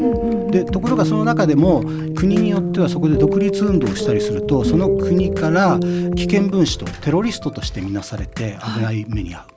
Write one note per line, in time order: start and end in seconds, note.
0.00 0.83 A#3
0.83 2.28 D#3
2.28 3.11 F3
3.12 3.96 G3
3.97 4.81 G#3
4.82 5.64 G3
5.64 6.48 F3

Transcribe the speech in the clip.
うんうんうん、でところがその中でも国によってはそこで独立運動をしたりすると、その国から危険分子とテロリストとして見なされて危ない目に遭う。